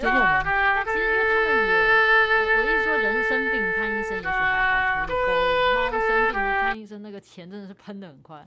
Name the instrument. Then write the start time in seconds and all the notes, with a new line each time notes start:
oboe
0.03 F#4
0.44 G4
0.85 A4
4.23 F#4
5.08 B4
5.91 A4
6.33 G4